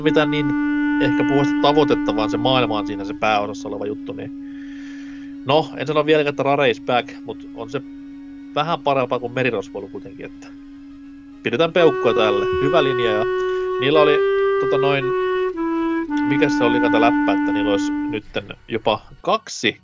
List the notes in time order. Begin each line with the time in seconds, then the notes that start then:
0.00 D4
3.19 C#4
11.76 F#4
13.91 G4
14.97 F#4
15.53 E4
16.06 D4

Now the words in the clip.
mitään niin ehkä puhuista tavoitetta, vaan se maailma on siinä se pääosassa oleva juttu. Niin... No, en sano vielä, että Rare is back, mutta on se vähän parempaa kuin merirosvoilu kuitenkin, että pidetään peukkua tälle. Hyvä linja ja niillä oli tota noin, mikä se oli kanta läppä, että niillä olisi nyt jopa kaksi